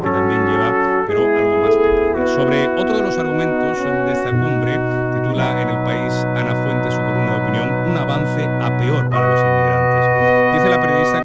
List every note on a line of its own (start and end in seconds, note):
0.00 1.07 F#3
0.00 1.07 C#4
0.00 1.07 F#4
0.00 1.08 A4
1.07 1.61 G#3
1.07 5.35 B3
1.07 3.22 E4
1.07 2.14 G#4
1.62 2.16 A3
2.14 4.30 B3
2.14 5.35 F#4
3.23 3.74 D#4
3.74 4.28 C#4
4.29 10.18 B2
4.29 9.11 D#4
5.35 9.10 F#3
5.35 9.10 B4
9.10 11.23 F#4
9.10 11.23 B4
9.10 11.23 D#5
10.18 11.23 B3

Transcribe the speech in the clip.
que también lleva, pero algo más pequeña. Sobre otro de los argumentos de esta cumbre, titula en el país Ana Fuente su columna de opinión, un avance a peor para los inmigrantes. Dice la periodista